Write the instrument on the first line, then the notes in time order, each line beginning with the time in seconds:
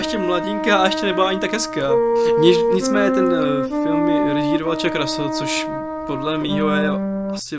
bassoon
0.00 D#4
1.87 A#3
2.79 C4
3.69 D4
4.60 D#4
6.47 G3